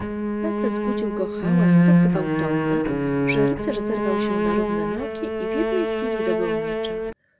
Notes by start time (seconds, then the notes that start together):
0.00 G#3
1.43 F3
2.13 D#3
2.88 C#3
3.56 G#3
4.98 A3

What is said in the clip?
Nagle zbudził go hałas tak gwałtowny, że rycerz zerwał się na równe nogi i w jednej chwili dobył miecza.